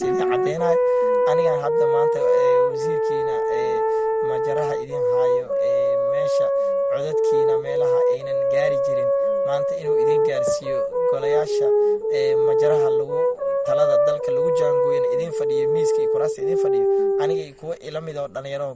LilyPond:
\new Staff \with { instrumentName = "horn" } { \time 4/4 \tempo 4 = 110 fis'4 b'2 ais'4 | b'4 a'2.~ | a'4 b'4 cis''2~ | cis''4 a'4 b'4 cis''4~ |
cis''2 a'4 d''8 cis''8 | b'8 a'8 gis'4 a'2 | b'8 cis''8 d''4 b'2 | a'2 g'2 | }